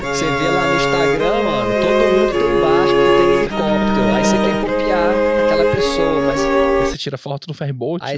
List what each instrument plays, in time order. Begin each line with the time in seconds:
0.00 cello C#3, viola G#4, violin C#5 F5
1.18 cello G#3, violin C5 D#5
1.75 viola F#4
2.30 cello C#3, viola F4, violin G#4 C#5
3.48 cello G3, viola D#4, violin A#4 D#5
4.64 cello G#3, violin G#4 C5
5.77 cello A#3, viola C#4, violin C#5
6.35 violin G4